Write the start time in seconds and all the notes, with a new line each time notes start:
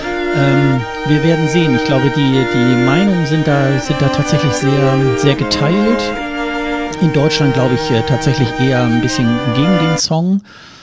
0.00 D4 F4 A#4 F5
0.77 D#4 G5
2.31 D4 F4 F5
3.06 D#4 G5
3.46 D4
3.84 C4 D4 D5
4.22 B3
4.60 C4 D#4 G4
5.01 A#3
5.36 G#3 C5 F5
6.14 A#3 D4 A#4
6.90 D#3 D#4
6.96 G5
8.49 D#4
9.07 C5
9.22 B3 D4 D5
9.61 F5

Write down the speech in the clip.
Ähm, wir werden sehen. Ich glaube, die, die Meinungen sind da, sind da tatsächlich sehr, sehr geteilt. In Deutschland glaube ich äh, tatsächlich eher ein bisschen gegen den Song.